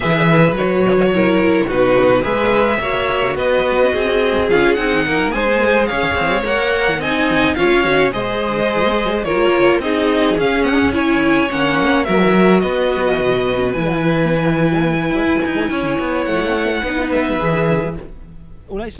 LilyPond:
<<
  \new Staff \with { instrumentName = "violin" } { \time 4/4 \tempo 4 = 107 e''4 cis''2 b'4 | e''2 dis''2 | f''8 fis''4 gis''4 f''4 fis''8~ | fis''8 gis''4 f''4 dis''4.~ |
dis''8 cis''4 dis''4 f''8 fis''8 gis''8~ | gis''8 fis''4 e''4 dis''4.~ | dis''8 gis''2.~ gis''8~ | gis''4 fis''4. e''4. | }
  \new Staff \with { instrumentName = "violin" } { \time 4/4 b'2 ais'4 fis'4 | b'4 cis''4 b'4 gis'4~ | gis'4 ais'8 c''4 cis''4.~ | cis''8 dis''4 cis''4 c''4.~ |
c''8 ais'4 gis'2 cis''8~ | cis''4. ais'4 b'4.~ | b'1 | cis''2 b'2 | }
  \new Staff \with { instrumentName = "viola" } { \time 4/4 gis'4 fis'4 e'4 dis'4 | gis'4 fis'2. | f'8 dis'4 gis'2 ais'8~ | ais'8 dis'4 f'8 fis'8 gis'4.~ |
gis'8 f'4 dis'4 cis'4 e'8~ | e'8 cis'4 fis'2~ fis'8~ | fis'8 e'2.~ e'8~ | e'2 dis'4 gis'4 | }
  \new Staff \with { instrumentName = "cello" } { \time 4/4 e4 fis2 b,4 | gis4 ais4 b4 c'4 | cis'8 c'8 ais8 gis4 cis'8 c'8 ais8~ | ais8 c'4 cis'4 gis4.~ |
gis8 ais4 c'4 cis'4.~ | cis'8 ais4 fis4 b4 b,8~ | b,8 e2~ e8 e'8 dis'8 | cis'8 b8 a4 b4 e4 | }
>>